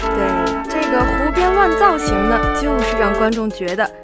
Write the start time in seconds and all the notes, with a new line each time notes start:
0.00 A3 C#4 E4 A4
0.65 C#4 E4 A4 E5
1.31 A3 A4 C#5
1.96 D4 D5 F#5
2.63 A3 C#5 E5
2.96 G4